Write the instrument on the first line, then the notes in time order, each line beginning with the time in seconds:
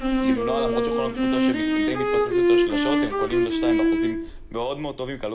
viola
0.00 C4
0.36 A#3
1.16 C4
1.53 D#4
1.94 G#4
2.31 F4
2.70 D4
3.10 G4
3.30 F4
3.49 E4